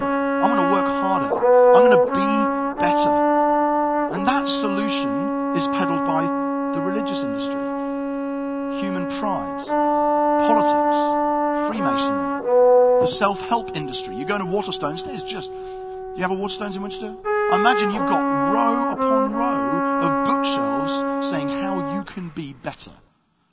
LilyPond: \new Staff \with { instrumentName = "trombone" } { \time 4/4 \tempo 4 = 87 cis'2 b4 cis'4 | d'2 cis'2~ | cis'1~ | cis'2 d'2~ |
d'4 cis'4 b4 fis'4~ | fis'1~ | fis'4 gis'4 cis'4. c'8 | cis'1 | }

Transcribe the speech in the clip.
I'm going to work harder. I'm going to be better. And that solution is peddled by the religious industry, human pride, politics, Freemasonry, the self help industry. You go into Waterstones, there's just. Do you have a Waterstones in Winchester? I imagine you've got row upon row of bookshelves saying how you can be better.